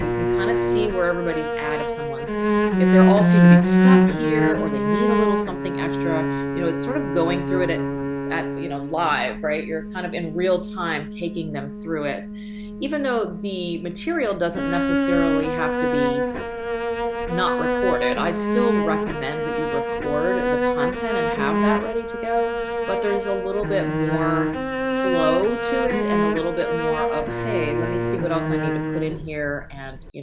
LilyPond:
\new Staff \with { instrumentName = "cello" } { \time 4/4 \tempo 4 = 66 ais,4 ais4. gis8 fis8 f8 | fis8 dis8 gis4 cis2~ | cis2 gis2~ | gis1 |
cis'4 b4 ais4 b4 | gis4 ais4 b4 ais8 gis8 | ais2 dis4 c'4 | ais8 gis8 ais4 ais,4 dis4 | }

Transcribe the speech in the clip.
you can kind of see where everybody's at. If someone's if they're all seem to be stuck here or they need a little something extra you know it's sort of going through it at, at you know live right you're kind of in real time taking them through it even though the material doesn't necessarily have to be not recorded. I'd still recommend that you record the content and have that ready to go, but there's a little bit more flow to it and a little bit more of hey let me see what else i need to put in here and you